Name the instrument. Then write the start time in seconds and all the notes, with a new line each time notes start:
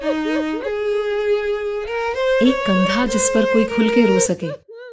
violin
0.01 D#4
0.63 G#4
1.86 A#4
2.14 C5
2.45 C#5
3.06 C5
3.68 A#4